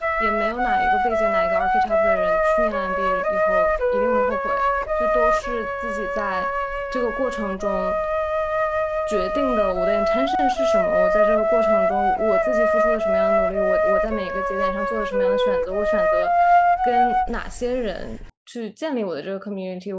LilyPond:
\new Staff \with { instrumentName = "flute" } { \time 4/4 \tempo 4 = 111 e''4 fis''4 e''4 fis''8 e''8 | dis''4 cis''4 dis''4 b'4 | cis''4 dis''4 cis''2~ | cis''2 dis''2~ |
dis''2 e''4 fis''8 e''8 | dis''4 e''4 fis''8 e''8 dis''4 | e''4 dis''4 cis''2 | b'4 dis''4 f''4 fis''4 | }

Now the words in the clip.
也没有哪一个背景、哪一个 archetype 的人去念了 MBA 以后一定会后悔，就都是自己在这个过程中决定的。我的 intention 是什么？我在这个过程中我自己付出了什么样的努力？我我在每一个节点上做了什么样的选择？我选择跟哪些人 去建立我的这个 community。